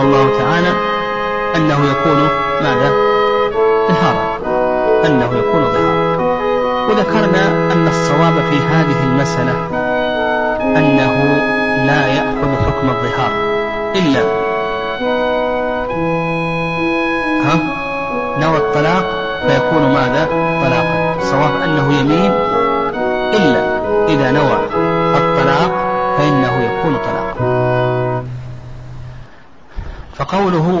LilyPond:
<<
  \new Staff \with { instrumentName = "oboe" } { \time 4/4 \tempo 4 = 68 dis''2 e''4 dis''4 | cis''4 b'4 e''4 dis''4 | e''2. fis''4 | gis''2 e''2 |
fis''2 gis''2~ | gis''4 fis''2 gis''4 | fis''4 e''4 fis''4 b'4 | e''4 cis''2 b'4 | }
  \new Staff \with { instrumentName = "saxophone" } { \time 4/4 c''2 cis''4 b'4 | a'4 fis'4 b'2~ | b'2.~ b'8 a'8 | gis'1 |
cis''4 b'2. | cis''2 b'2~ | b'8 ais'8 gis'4 fis'4 gis'8 ais'8 | b'2 ais'4 fis'4 | }
  \new Staff \with { instrumentName = "trombone" } { \time 4/4 gis'1 | e'4 dis'4 e'8 gis'8 fis'16 gis'16 fis'8 | gis'2. dis'4~ | dis'2 e'2~ |
e'4 dis'4 e'2~ | e'2 dis'4 e'8 dis'8 | cis'4 b8 cis'8 dis'2 | gis'4 fis'4. e'8 dis'4 | }
  \new Staff \with { instrumentName = "tuba" } { \time 4/4 gis2 cis'4 gis4 | a4 b8 a8 gis8 e8 b4 | e2. b4 | c'2 cis'4 gis4 |
a4 b4 e4 e'8 dis'8 | cis'8 b8 a4 b4 e4 | fis4 gis8 ais8 b8 ais8 gis4 | e4 fis2 b,4 | }
>>